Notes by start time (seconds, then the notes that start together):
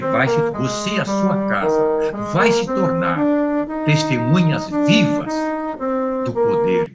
0.00 C4
0.25 A#3
0.52 G#3
1.05 G3
1.61 D#3
2.12 G#3
2.37 A#3
2.66 C4
3.15 D4
3.67 D#4
4.70 D4
5.25 D#4
5.78 C4
6.34 A#3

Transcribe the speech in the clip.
vai se, você e a sua casa vai se tornar testemunhas vivas do poder